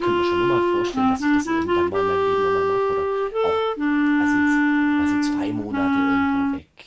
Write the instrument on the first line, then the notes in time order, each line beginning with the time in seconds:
clarinet
0.00 F4
0.93 C4
1.19 D4
1.44 E4
1.66 F4
1.91 G4
3.31 A4
3.76 D4
5.70 C#4